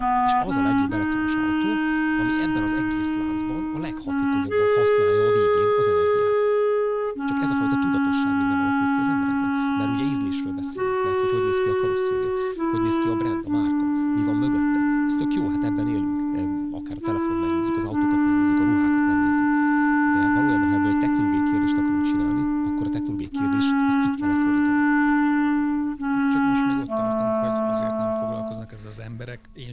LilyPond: \new Staff \with { instrumentName = "clarinet" } { \time 4/4 \tempo 4 = 67 b8 cis'8 dis'2.~ | dis'8 cis'8 gis'2. | cis'1 | fis'2 e'4 d'4~ |
d'2. e'4 | d'1~ | d'2 cis'4 d'4~ | d'4 cis'4 a2 | }